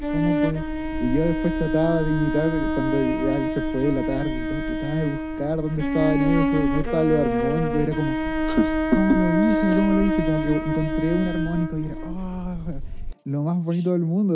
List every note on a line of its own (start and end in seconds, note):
0.00 0.53 D4
0.53 5.78 D#4
5.78 6.83 C#4
6.85 7.90 A#3
7.90 12.11 D#4